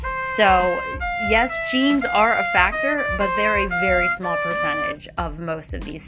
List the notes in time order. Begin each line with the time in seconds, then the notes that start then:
0.02 C5
1.00 F5
1.49 E5
2.00 F5
2.71 D#5
2.97 D5
3.19 C5
3.69 F5
4.22 D5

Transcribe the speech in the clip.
so yes, genes are a factor, but they're a very small percentage of most of these